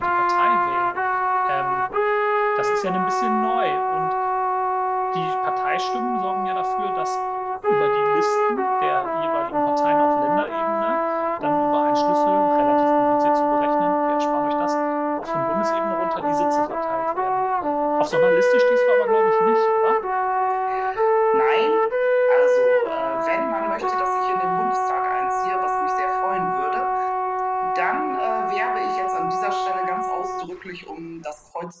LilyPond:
\new Staff \with { instrumentName = "trombone" } { \time 4/4 \tempo 4 = 63 f'4 fis'4 gis'4 fis'4~ | fis'1 | gis'4 fis'8 e'8 d'4 e'4 | d'1 |
e'4 d'8 e'8 fis'8 d'8 b'4 | a'4 fis'4 a'4 b'4 | e'4 fis'2.~ | fis'1 | }